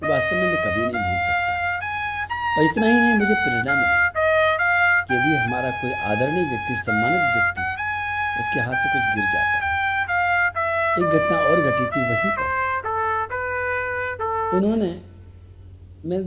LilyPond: \new Staff \with { instrumentName = "trumpet" } { \time 4/4 \tempo 4 = 131 dis''2 f''2 | gis''4 ais''4 gis''4 fis''4 | f''4 dis''4 f''4 g''4 | gis''2. f''4~ |
f''8 fis''8 gis''2 g''4 | gis''4 g''4 f''4 e''4 | d''2 e''4 c''4 | a'4 b'2 a'4 | }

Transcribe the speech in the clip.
वो वास्तव में मैं कभी नहीं भूल सकता। और इतना ही नहीं, मुझे प्रेरणा मिली कि यदि हमारा कोई आदरणीय व्यक्ति, सम्मानित व्यक्ति, उसके हाथ से कुछ गिर जाता है। एक घटना और घटी थी वहीं पर। उन्होंने, मैं